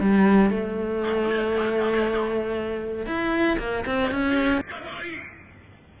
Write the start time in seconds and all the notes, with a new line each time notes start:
0.00 G3
0.50 A3
3.06 E4
3.59 A#3
3.85 C4
4.11 C#4